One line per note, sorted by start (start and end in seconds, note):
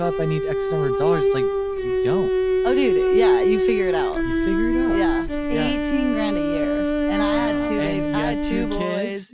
0.00 1.76 G4
1.76 4.12 F#4
4.14 5.27 E4
5.27 8.80 D4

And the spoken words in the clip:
up. I need X number of dollars. Like you don't. oh dude yeah you figure it out You figure it out. Yeah, Yeah. eighteen grand a year, and I had two baby. I had had two, two boys.